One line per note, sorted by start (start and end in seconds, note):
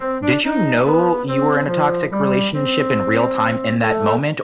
0.00 0.21 C4
0.21 0.42 D4
0.44 0.84 D#4
0.84 1.25 B3
1.27 1.66 C4
1.66 2.08 F3
2.11 2.52 G3
2.52 3.78 C4
3.80 4.19 A3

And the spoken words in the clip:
Did you know you were in a toxic relationship in real time in that moment,